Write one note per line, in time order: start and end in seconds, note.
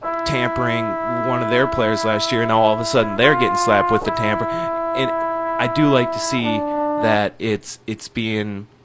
0.02 3.21 E4
3.21 4.01 F4
4.04 6.42 E4
6.42 7.17 D4